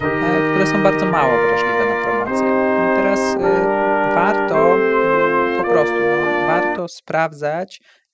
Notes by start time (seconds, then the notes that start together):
0.00 D#3 G4 A#4 D#5
1.12 A#3 F4 D5
2.25 C4 D#4 G4 C5
3.40 G3 D4 A#4
4.52 A3 C4 C5
5.12 F4
5.63 A#3 D5
6.24 D4